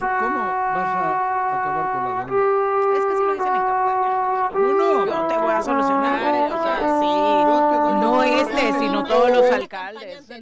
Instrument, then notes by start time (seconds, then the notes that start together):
trombone
0.00 F#4
2.27 G4
3.38 F#4
4.54 G4
5.08 E4
5.64 C#4
6.23 D4
6.49 E4
6.79 D4
8.51 C#4
9.07 B3